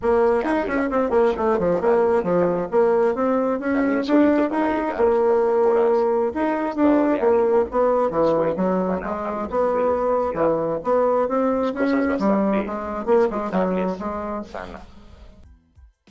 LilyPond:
\new Staff \with { instrumentName = "bassoon" } { \time 4/4 \tempo 4 = 133 ais4 dis'8 cis'8 c'8 ais8 a8 f8 | ais4 f4 ais4 c'4 | cis'4 d'4 dis'4 ais4~ | ais2 dis'4 d'4 |
ais4 b4 e4 fis4 | gis4 b2 e4 | b4 c'4 cis'4 g4 | gis4 ais8 gis8 fis4 gis4 | }